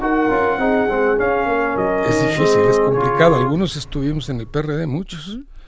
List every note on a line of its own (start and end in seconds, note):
0.00 0.29 D#4
0.00 0.30 F#4
0.00 0.59 A#4
0.00 1.19 F#5
0.29 0.57 C#4
0.29 0.59 F4
0.57 0.87 C4
0.57 0.88 D#4
0.57 1.47 G#4
0.88 1.18 G#3
0.88 1.17 C4
1.17 2.35 C#4
1.17 1.45 C#4
1.17 1.77 F5
1.45 1.75 A#3
1.45 2.36 A#4
1.76 2.05 F#3
1.76 2.92 D#5
2.05 2.34 D#3
2.36 2.94 G#3
2.36 2.95 C4
2.36 3.54 G#4
2.92 3.52 C#3
2.92 3.54 F4
2.92 3.51 C#5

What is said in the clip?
eh, es difícil, es complicado. Algunos estuvimos en el PRD, muchos,